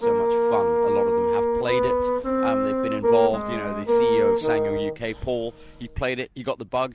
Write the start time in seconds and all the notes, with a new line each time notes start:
0.00 A#3
1.65 B3
2.23 C4
3.02 A#3
3.31 G#3
3.86 A#3
4.40 D#3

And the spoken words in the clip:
so much fun. A lot of them have played it, um, they've been involved. You know, the CEO of SsangYong UK, Paul, he played it, he got the bug,